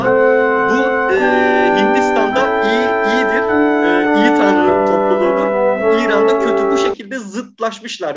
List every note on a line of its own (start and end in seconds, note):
0.00 1.18 A3
0.00 1.15 C4
0.00 1.16 C5
0.00 1.17 F#5
1.17 2.32 B3
1.17 2.31 D4
1.17 2.33 G4
1.17 3.48 G5
2.31 3.48 C#4
2.31 4.04 E4
2.31 4.63 A4
3.48 4.64 D4
3.48 4.63 F#5
4.05 5.20 D4
4.63 5.79 G3
4.63 5.78 B4
4.63 6.94 E5
5.22 5.51 C#4
5.51 5.79 B3
5.79 6.94 A3
5.79 6.94 C#4
5.79 6.37 A4
6.37 6.94 G4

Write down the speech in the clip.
ama bu e, Hindistan'da iyi iyidir. E, iyi tanrı topluluğudur. İran'da kötü. Bu şekilde zıtlaşmışlar.